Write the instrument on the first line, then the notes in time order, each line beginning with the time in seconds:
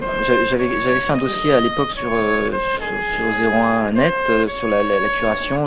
oboe
0.00 C5
0.58 C#5
1.13 D#5
1.96 C#5
2.51 C5
2.79 G#4
3.94 C5
4.46 C#5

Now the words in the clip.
j'avais fait un dossier à l'époque sur, sur, 01 net sur la, curation.